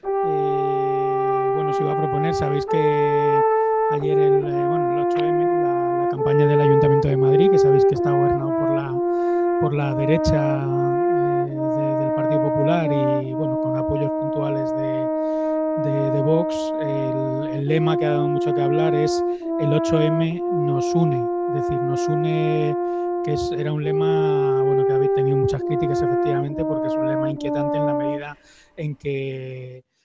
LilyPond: \new Staff \with { instrumentName = "horn" } { \time 4/4 \tempo 4 = 68 g'2. a'4~ | a'8 g'8 f'2 a'4 | g'4 f'8 e'8 f'4 dis'4 | f'4 dis'4. d'8 dis'4~ |
dis'1 | f'2 e'4 f'4~ | f'2. g'4~ | g'4 f'4 dis'4 d'4 | }